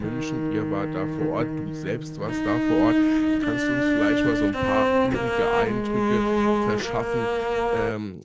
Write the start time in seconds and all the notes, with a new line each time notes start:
0.03 D#3
2.28 D#4
3.41 D4
4.53 C4
5.14 A#3
5.66 G#3
6.81 A#3